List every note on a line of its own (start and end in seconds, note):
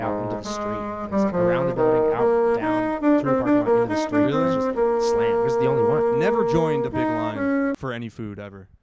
0.00 0.42 G#2
0.44 1.08 G#3
1.10 1.31 G3
1.31 1.74 F3
1.75 2.16 D#3
2.16 2.59 A#3
2.60 3.01 D#4
3.01 3.22 D4
3.24 3.44 C4
3.44 3.65 D4
3.65 3.86 A#3
3.88 4.09 D#4
4.11 4.31 D4
4.31 4.74 C4
4.75 6.91 A#3
6.92 7.34 D#4
7.34 7.75 C#4